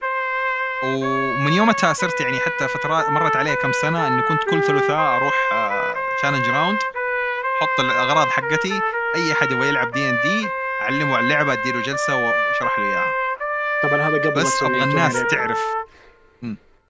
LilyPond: \new Staff \with { instrumentName = "trumpet" } { \time 4/4 \tempo 4 = 121 c''2 cis''2 | b'2 a'4 b'4 | a'4 g'4 c''4. b'8 | c''2 b'4 c''4~ |
c''4 ais'8 a'8 ais'2 | d''4 c''2. | d''4. c''4. d''4~ | d''4 c''4. ais'8 a'4 | }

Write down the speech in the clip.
ومن يومتها صرت يعني حتى فترات مرت علي كم سنة إني كنت كل ثلاثاء أروح Challenge Round أحط الأغراض حقتي أي أحد يبغى يلعب دي ان دي أعلمه على اللعبة أديله جلسة وأشرح له إياها. طبعا هذا قبل بس أبغى الناس تعرف.